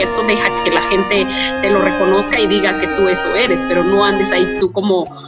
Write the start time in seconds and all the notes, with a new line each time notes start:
0.00 A#3 F4 D5 A#5
1.15 C4 C5 D#5 G#5
1.75 D4
2.29 D#4 A#4
2.35 G5
2.90 C#4
3.45 C4 G#4 G#5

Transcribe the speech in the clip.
esto, deja que la gente te lo reconozca y diga que tú eso eres, pero no andes ahí tú como